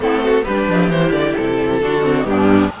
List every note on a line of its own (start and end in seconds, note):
0.00 0.44 A3
0.00 0.41 C4
0.00 0.23 E4
0.00 0.44 A4
0.23 0.44 F#4
0.44 0.68 G3
0.44 0.92 D4
0.44 1.79 G4
0.44 0.89 B4
0.68 0.88 F3
0.88 1.11 E3
0.88 1.82 E4
0.88 1.12 C5
1.11 1.33 D3
1.11 1.34 D5
1.36 1.82 C3
1.36 2.25 A4
1.82 2.25 D3
1.82 2.02 D4
1.82 2.27 F#4
2.02 2.24 C4
2.24 2.70 G2
2.24 2.69 B3
2.24 2.71 D4
2.24 2.70 G4